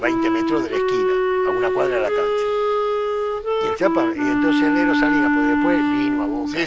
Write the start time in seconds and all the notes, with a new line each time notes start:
0.00 E4
0.68 F#4
2.04 G#4
3.43 A4
3.79 E4
4.14 D4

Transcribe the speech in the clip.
20 metros de la esquina, a una cuadra de la cancha. Y el Chapa, y entonces el negro Salina, pues después vino a Boca. Sí,